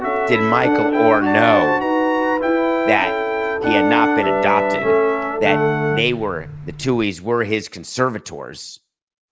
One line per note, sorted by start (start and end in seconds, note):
0.00 0.62 C#4
0.00 0.30 F#4
0.00 1.23 A4
0.00 0.62 E5
0.32 0.61 E4
0.62 0.92 D4
0.62 1.80 D4
0.62 0.92 F#5
0.92 1.20 E4
0.92 1.22 G5
1.20 2.40 F#4
1.20 1.51 D5
1.20 1.80 A5
1.51 1.80 C5
1.80 2.40 D#4
1.80 3.00 B4
1.80 2.40 A#5
2.40 3.60 E4
2.40 2.98 E4
2.40 3.61 G5
2.98 3.58 C#4
2.98 4.21 A4
3.62 4.81 D4
3.62 4.21 D4
3.62 4.22 F#5
4.21 4.81 G3
4.21 4.82 B4
4.21 5.42 E5
4.81 5.42 A3
4.81 5.41 C#4
4.81 6.02 A4
5.41 6.02 D3
5.41 6.01 A3
5.41 6.04 F#5